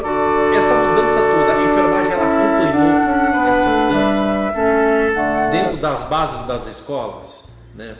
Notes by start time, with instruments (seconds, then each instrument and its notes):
0.00 bassoon D3, clarinet F#4, oboe A4, flute D5
1.53 bassoon D4
2.15 bassoon C#4, clarinet E4, flute E5
2.70 bassoon D4, clarinet D4, flute F#5
3.04 bassoon C#4
3.32 bassoon B3, oboe B4
3.64 bassoon A3
3.91 bassoon G3, flute E5
4.53 bassoon A3, clarinet C#4, oboe A4
5.13 bassoon D3, clarinet A3, flute F#5